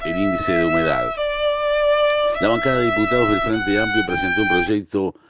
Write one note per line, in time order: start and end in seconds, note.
0.00 1.17 E5
1.17 2.34 D5
2.34 3.52 E5
3.52 4.08 F#5
4.08 4.67 G5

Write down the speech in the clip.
el índice de humedad. La bancada de diputados del Frente Amplio presentó un proyecto